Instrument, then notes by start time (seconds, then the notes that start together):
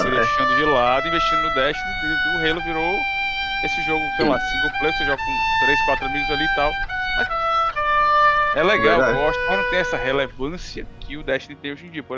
oboe
0.00 D5
0.85 E5
1.72 F#5
2.58 G5
4.32 F#5
4.72 G5
5.17 A5
6.00 G5
6.88 F#5
7.29 E5
7.75 D5
8.56 C#5
9.00 B4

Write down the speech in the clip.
Foi Aham. deixando de lado, investindo no Destiny, e o Halo virou esse jogo, sei lá, Isso. single player, você joga com 3, 4 amigos ali e tal. Mas é legal, Verdade. eu gosto, mas não tem essa relevância que o Destiny tem hoje em dia, por